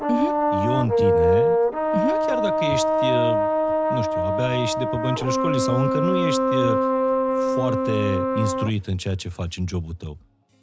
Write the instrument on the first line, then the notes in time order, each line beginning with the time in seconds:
trombone
0.00 D4
0.87 A#3
1.72 D#4
5.23 C4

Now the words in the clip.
Mhm. Eu în tine, chiar dacă ești, uh, nu știu, abia ești de pe băncile școlii sau încă nu ești uh, foarte instruit în ceea ce faci în jobul tău,